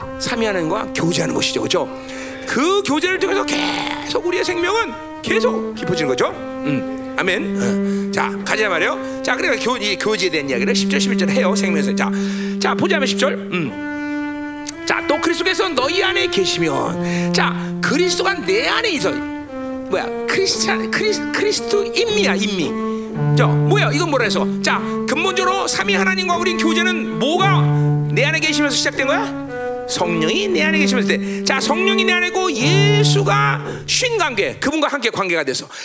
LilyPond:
\new Staff \with { instrumentName = "double bass" } { \time 4/4 \tempo 4 = 57 c'2. d'4 | dis'4 a8 b8 c'4 g4 | c'2 g2~ | g4 d'4 e'4 f'4 |
f4 f'8 e'8 d'8 c'8 ais8 a8 | d'8 ais8 g8 a8 d4 g8 a8 | b8 g8 a4 d4 d'8 cis'8 | b8 a8 g4 a4 d4 | }